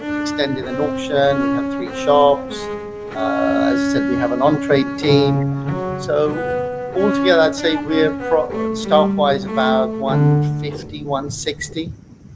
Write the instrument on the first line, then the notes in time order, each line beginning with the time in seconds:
double bass
0.00 D4
0.65 C4
1.23 C#4
1.89 C4
2.50 G#3
3.13 C#4
5.06 C#3
5.69 F#3
6.31 B3
6.94 C#4
7.57 D4
7.88 C#4
8.18 B3
8.52 A3
8.84 G3
9.47 A3
10.09 D3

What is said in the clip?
extended an auction. We have three shops. Uh, as I said, we have an on-trade team. So altogether, I'd say we're pro- staff-wise about 150, 160